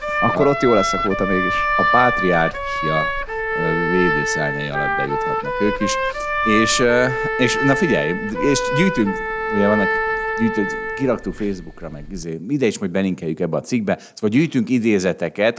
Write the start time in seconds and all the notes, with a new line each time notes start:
0.00 D5
0.39 E5
1.09 D5
2.52 C#5
3.27 A4
4.72 G4
5.07 A4
5.43 B4
5.79 C5
6.13 D5
6.88 A4
8.34 B4
9.05 A4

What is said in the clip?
Akkor ott jó lesz a kvóta mégis. a pátriárkia védőszárnyai alatt bejuthatnak ők is. És, és na figyelj, és gyűjtünk, ugye vannak gyűjtött, kiraktuk Facebookra, meg izé, ide is majd belinkeljük ebbe a cikkbe, szóval gyűjtünk idézeteket,